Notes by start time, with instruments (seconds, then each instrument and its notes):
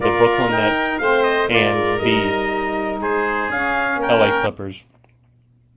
0.00 tuba A#3, saxophone F4, oboe A#4, trumpet D5
0.49 tuba D#4, saxophone D#4, trumpet G5
0.98 tuba A3, saxophone C4, oboe C5, trumpet F5
1.23 trumpet D#5
1.47 tuba A#3, saxophone F4, oboe A#4, trumpet D5
1.72 tuba G#3
1.98 tuba G3, saxophone D#4, trumpet D#5
3.00 tuba G#3, oboe G#4, trumpet C5
3.49 tuba C#4, saxophone C#4, trumpet F5
3.96 tuba A#3, oboe A#4
4.02 trumpet G5